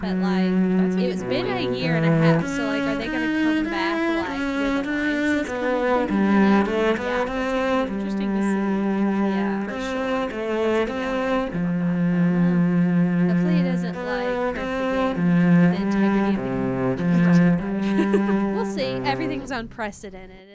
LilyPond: \new Staff \with { instrumentName = "cello" } { \time 4/4 \tempo 4 = 99 fis2 b,4 e4 | cis'4 dis'4 e'4 cis'4 | d'4 b4 g4 a8 b8 | c'4 g2. |
c'4 a4 c'4 f4~ | f2. b4 | c'4 f4 g4 c4 | f4 g2 c4 | }